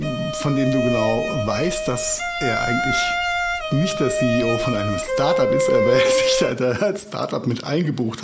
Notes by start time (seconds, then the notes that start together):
0.02 D#5
2.18 F5
3.60 D#5
5.07 C5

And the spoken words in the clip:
von dem du genau weißt, dass er eigentlich nicht der CEO von einem Startup ist, aber er sich da als Startup mit eingebucht